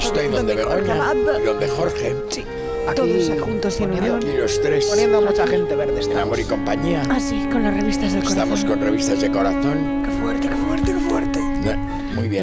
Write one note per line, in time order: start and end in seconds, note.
0.01 2.44 G#4
2.45 4.04 A#4
4.04 6.46 G#4
6.46 12.14 C#4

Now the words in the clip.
Estoy donde Begoña. Y donde Jorge. Sí. Todos juntos y en unión. Aquí los tres. Poniendo a mucha gente verde. En amor y compañía. Ah, sí, con las revistas del corazón. Estamos con revistas de corazón. Qué fuerte, qué fuerte, qué fuerte. No, muy bien.